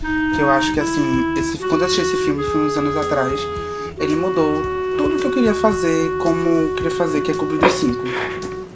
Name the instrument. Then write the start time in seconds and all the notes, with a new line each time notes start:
clarinet
0.02 D#4
0.77 E4
1.59 F#4
2.34 G#4
3.97 F#4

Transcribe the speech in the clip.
Que eu acho que assim, esse, quando eu assisti esse filme, foi uns anos atrás, ele mudou tudo que eu queria fazer, como eu queria fazer, que é Clube dos Cinco.